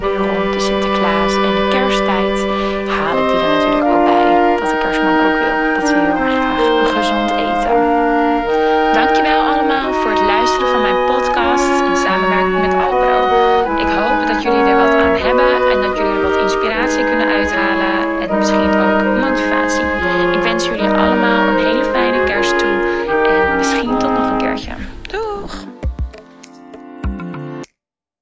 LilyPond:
<<
  \new Staff \with { instrumentName = "flute" } { \time 4/4 \tempo 4 = 78 d''1 | dis''4 f''4 g''2~ | g''4 f''2 g''4~ | g''8. ais''4 gis''2 ais''16~ |
ais''16 gis''8 fis''4 gis''4 fis''8 e''8 dis''16~ | dis''4.~ dis''16 b'4 cis''4 dis''16~ | dis''8. c''4~ c''16 cis''4 dis''8 cis''8 | c''4 ais'2 gis'4 | }
  \new Staff \with { instrumentName = "oboe" } { \time 4/4 b'1 | c''4 ais'2. | c''2 ais'2~ | ais'8. dis''2 cis''4~ cis''16~ |
cis''8. dis''4 b'4 cis''4 b'16~ | b'8. ais'4 gis'2 ais'16~ | ais'4 gis'2 ais'4~ | ais'8 gis'4. g'4 dis'4 | }
  \new Staff \with { instrumentName = "clarinet" } { \time 4/4 g'1~ | g'4 f'4 dis'2~ | dis'2 d'4 dis'4~ | dis'8. fis'2 f'4 fis'16~ |
fis'4.~ fis'16 e'8 dis'8 cis'4 fis'16~ | fis'8. g'4 dis'4 e'4 dis'16~ | dis'2 f'4 dis'4~ | dis'8 f'16 fis'16 f'4 dis'8 cis'8 c'4 | }
  \new Staff \with { instrumentName = "bassoon" } { \time 4/4 g1 | c'8 d'4. dis'4. d'8 | c'8 ais8 gis4 ais4 dis4~ | dis8. dis'4 b4 cis'4 fis16~ |
fis8. b8 ais8 gis4 ais4 b16~ | b8. dis'4 gis2 g16~ | g4 gis4 f4 g4 | gis4 cis4 dis4 gis,4 | }
>>